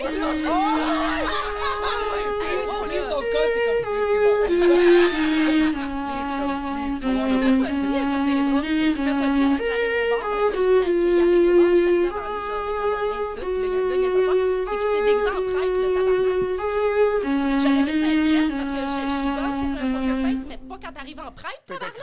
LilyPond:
\new Staff \with { instrumentName = "viola" } { \time 4/4 \tempo 4 = 94 dis'2 gis'2~ | gis'4 ais'4 gis'4 f'4 | dis'4 cis'2 c'4 | cis'4. dis'8 cis'4 ais'4 |
gis'8 fis'8 f'2 gis'4~ | gis'4 fis'2 gis'4 | fis'2 gis'4 cis'4 | dis'4 cis'2 c'4 | }